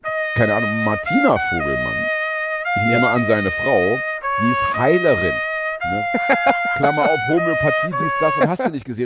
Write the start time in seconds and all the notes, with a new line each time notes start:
0.04 D#5
1.05 F5
1.35 F#5
1.59 D#5
2.64 F5
3.15 D#5
4.22 C#5
4.73 D#5
5.80 F5
6.83 F#5
7.36 D#5
7.91 C#5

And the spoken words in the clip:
keine Ahnung, Martina Vogelmann, ich nehme an seine Frau, die ist Heilerin. Ne? Klammer auf Homöopathie, dies, das und hast du nicht gesehen.